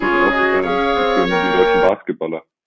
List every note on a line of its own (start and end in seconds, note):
0.00 0.64 C#3
0.00 0.31 F4
0.00 0.62 G#4
0.00 0.30 C#5
0.30 0.63 F#4
0.30 0.62 D#5
0.62 0.95 C#4
0.62 1.27 G#4
0.62 1.89 C#5
0.62 1.27 F5
0.95 1.26 C4
1.27 1.89 A#3
1.27 1.89 A#4
1.27 1.89 G5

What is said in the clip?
mich auch ähm, sind die deutschen Basketballer.